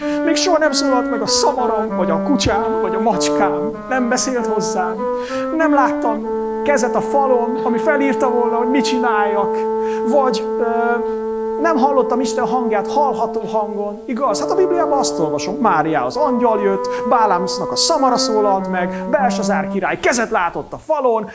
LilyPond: \new Staff \with { instrumentName = "bassoon" } { \time 4/4 \tempo 4 = 97 d'4 cis'4 b8 a8 g4 | a4 d4 gis4 a4 | b8 c'8 d'4 a2~ | a1~ |
a1~ | a2. d4~ | d2 b2~ | b4 c'4 fis4 g4 | }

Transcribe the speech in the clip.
Még soha nem szólalt meg a szamaram, vagy a kutyám, vagy a macskám. Nem beszélt hozzám. Nem láttam kezet a falon, ami felírta volna, hogy mit csináljak. Vagy ö, nem hallottam Isten hangját hallható hangon. Igaz? Hát a Bibliában azt olvasunk. Máriához angyal jött, Bálámsznak a szamara szólalt meg, Belsazár király kezet látott a falon,